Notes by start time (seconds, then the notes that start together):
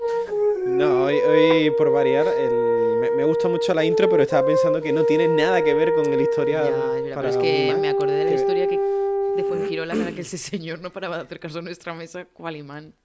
0.00 A#4
0.28 G#4
0.55 F#4
1.08 B4
1.62 A#4
3.77 A4
4.29 C5
4.80 A#4
7.19 G4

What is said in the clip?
No, hoy, hoy por variar, el... me, me gusta mucho la intro, pero estaba pensando que no tiene nada que ver con la historia. Ya, es verdad, para pero es que me acordé de la Que- historia que de Fuengirola para que ese señor no paraba de acercarse a nuestra mesa cual imán.